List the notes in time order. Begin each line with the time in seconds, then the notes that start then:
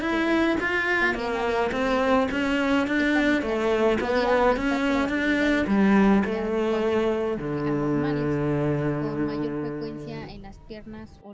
0.00 E4
0.60 F4
1.14 A#3
1.71 C4
2.31 C#4
2.87 D4
3.42 A3
4.00 B3
4.56 C#4
5.09 D4
5.66 G3
6.24 A3
7.37 D3